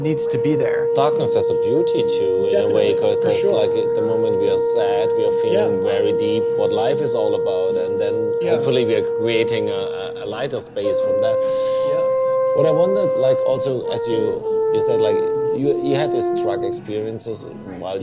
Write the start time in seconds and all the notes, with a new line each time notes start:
0.00 A#4
10.82 C5
13.82 A#4
14.42 A4
15.63 F4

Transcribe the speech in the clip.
needs to be there. Darkness has a beauty too, in a way, because sure. like the moment we are sad, we are feeling Yeah. very deep what life is all about, and then Yeah. hopefully we are creating a, a a lighter space from that. Yeah. What I wondered, like also as you you said, like you you had these drug experiences while